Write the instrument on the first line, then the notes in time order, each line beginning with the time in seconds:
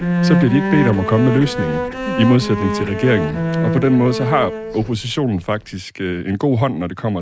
cello
0.00 F3
0.46 G3
0.93 A3
1.43 B3
1.92 C4
2.39 G#3
2.88 A3
3.34 E3
3.84 A3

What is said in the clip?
så bliver de ikke bedt om at komme med løsningen, mm. i modsætning til regeringen. Og på den måde, så har oppositionen faktisk øh, en god hånd, når det kommer